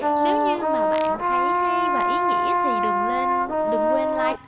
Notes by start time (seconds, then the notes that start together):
0.00 D4
0.61 D#4
1.19 F4
3.49 D#4